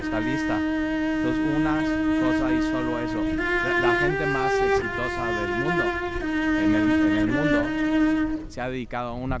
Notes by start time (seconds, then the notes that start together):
0.00 D#4
3.38 F4
4.08 G4
4.80 F4
6.21 D#4
7.29 D4
7.63 D#4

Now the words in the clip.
esta lista. Entonces, una cosa y solo eso. La gente más exitosa del mundo, en el, en el mundo, se ha dedicado a una